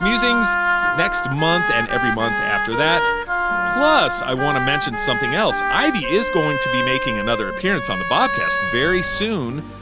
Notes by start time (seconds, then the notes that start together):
0.00 F4
1.37 G#4
1.88 G4
2.18 G#4
2.70 A#4
3.26 F4
4.36 G4
4.91 G#4
5.48 G4
6.01 C5
7.62 C#5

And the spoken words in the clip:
musings next month and every month after that. Plus, I want to mention something else. Ivy is going to be making another appearance on the Bobcast very soon